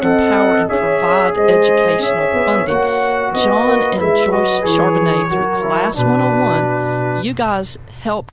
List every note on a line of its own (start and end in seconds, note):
0.00 0.66 C4
0.00 0.68 A4
0.00 0.69 D#5
0.00 0.66 F#5
0.68 1.35 C#4
0.68 2.66 G#4
0.68 1.35 C#5
0.68 1.34 E5
1.35 1.98 G#3
1.35 2.00 C5
1.35 2.02 D#5
1.98 2.31 C#4
1.98 3.31 C#5
1.98 2.67 E5
2.33 2.66 B3
2.67 3.33 A#3
2.67 3.96 F#4
2.67 3.33 F#5
3.32 3.64 B3
3.32 5.30 B4
3.32 3.99 D#5
3.64 3.97 A#3
3.96 4.32 G#3
3.96 4.29 E4
3.96 4.32 E5
4.31 4.64 F#3
4.31 4.61 F#4
4.31 4.65 D#5
4.61 5.30 E3
4.61 5.27 G#4
4.61 5.96 C#5
5.29 5.97 F#3
5.29 5.61 F#4
5.29 5.95 A#4
5.61 5.93 E4
5.93 7.28 B2
5.93 7.25 D4
5.93 7.28 F#4
5.93 7.28 B4